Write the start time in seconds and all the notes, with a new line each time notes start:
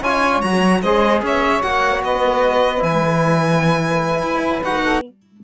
0.00 C#4 F4 C#5 G#5
0.41 F#3 F#4 A#5
0.82 G#3 G#4 C5 D#5
1.21 C#4 C#5 E5
1.62 A#3 F#4 F#5
2.03 B3 B4 D#5
2.79 E3 E4 G#5
4.22 E4
4.63 D#4 F#4 F#5
4.82 A4